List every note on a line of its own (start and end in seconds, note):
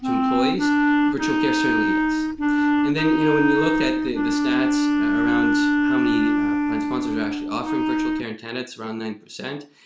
0.00 0.56 C4
0.56 1.15 D4
1.15 2.33 D#4
2.37 2.93 D4
2.93 4.11 D#4
4.12 7.62 D4
7.62 8.21 D#4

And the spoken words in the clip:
to employees, virtual care certainly is. And then, you know, when we looked at the, the stats uh, around how many uh, plan sponsors are actually offering virtual care in Canada, it's around 9%.